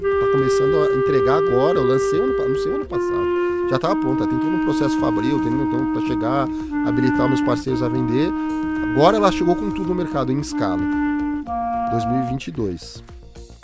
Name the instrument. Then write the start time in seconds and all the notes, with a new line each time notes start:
clarinet
0.00 G4
2.89 F4
3.81 D#4
6.67 D4
7.67 D#4
10.48 D4
11.43 A#3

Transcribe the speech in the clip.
Tá começando a entregar agora, eu lancei ano, não sei ano passado. Já estava pronta, tem todo um processo fabril, tem então para chegar, habilitar meus parceiros a vender. Agora ela chegou com tudo no mercado em escala. 2022.